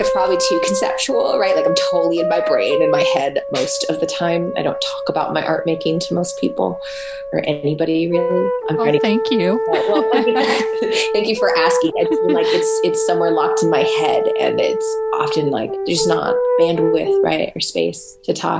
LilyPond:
\new Staff \with { instrumentName = "horn" } { \time 4/4 \tempo 4 = 111 c''2 cis''2 | dis''4 c''4 cis''2~ | cis''1~ | cis''2. b'4 |
a'1~ | a'4 b'4 a'2~ | a'1~ | a'4 g'8 a'8 b'4 a'8 g'8 | }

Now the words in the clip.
It's probably too conceptual, right? Like I'm totally in my brain and my head most of the time. I don't talk about my art making to most people or anybody really. I'm to thank you. well, thank you, thank you for asking. I just mean like it's it's somewhere locked in my head, and it's often like there's not bandwidth, right, or space to talk.